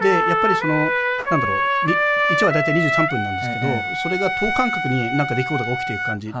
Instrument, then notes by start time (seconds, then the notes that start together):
trumpet
0.00 A4
0.60 B4
1.25 C#5
1.87 D5
2.49 E5
3.08 F#5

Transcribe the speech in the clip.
でやっぱりその なんだろうに1話大体23分なんですけど、ええそれが等間隔になんか出来事が起きていく感じ、はい。